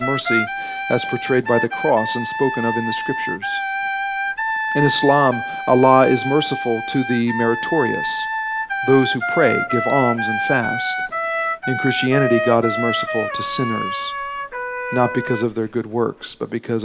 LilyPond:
\new Staff \with { instrumentName = "trumpet" } { \time 4/4 \tempo 4 = 124 e''8 f''8 g''2 a''8 g''8 | a''2. g''4~ | g''4 a''2 g''4~ | g''2. a''4~ |
a''2 g''4 f''4 | e''4 g''4 fis''4 e''4 | fis''4 dis''4 e''4 dis''8 cis''8~ | cis''2 b'2 | }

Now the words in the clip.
mercy as portrayed by the cross and spoken of in the scriptures. In Islam, Allah is merciful to the meritorious, those who pray, give alms, and fast. In Christianity, God is merciful to sinners, not because of their good works, but because